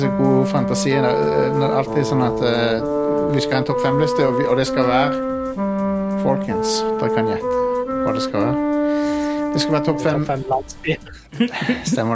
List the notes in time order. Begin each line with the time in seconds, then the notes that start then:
0.00 G3
0.89 A3
1.84 A2
2.77 D3
3.66 B3
4.64 C4
5.55 G3
6.48 A3
7.39 B3
7.85 C4
8.32 D4